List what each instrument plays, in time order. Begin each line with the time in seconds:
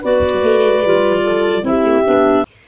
0.00 tuba B3, clarinet F#4 D5, horn B4
0.42 tuba A3
0.83 tuba G3, clarinet F4
1.23 horn A4
1.62 tuba C4, clarinet E4 E5, horn G4
2.04 tuba B3, clarinet D4